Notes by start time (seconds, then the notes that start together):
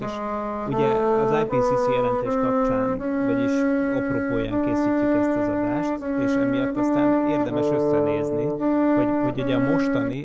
0.00 G#3
0.71 A3
1.49 B3
2.24 C4
2.97 C#4
4.49 D4
5.99 C#4
6.74 D4
7.48 D3
8.58 D4
9.36 C#4